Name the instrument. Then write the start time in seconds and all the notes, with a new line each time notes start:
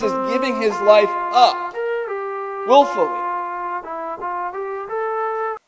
trombone
0.00 C4
0.70 F4
1.73 A#4
2.07 G4
2.80 F4
3.83 E4
4.21 F4
4.53 G4
4.88 A4